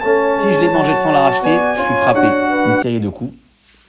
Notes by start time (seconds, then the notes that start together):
0.00 A3 C#4 C#5 A5
0.37 G#3
0.72 F#3 F#4
1.41 B3 D5 G#5
1.77 C#4 F4 C#5
2.13 D4 F#4 F#5
2.50 B4